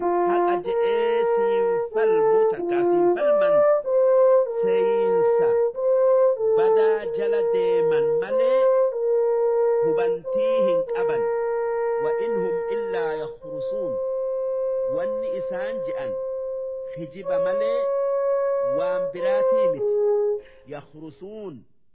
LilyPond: \new Staff \with { instrumentName = "horn" } { \time 4/4 \tempo 4 = 94 f'4 ais'2 a'4 | f'4 d''4 c''4 ais'4~ | ais'4 c''4 a'4 ais'4~ | ais'4 c''4 ais'2 |
c''4 ais'2.~ | ais'4 c''2.~ | c''2. cis''4~ | cis''2 c''4 gis'4 | }